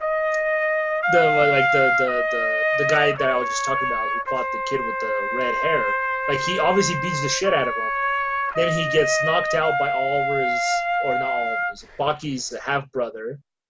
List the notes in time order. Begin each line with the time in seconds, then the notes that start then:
0.00 D#5
1.02 F5
2.07 D#5
3.17 C#5
4.26 C5
7.44 C#5
8.54 D#5
9.62 F5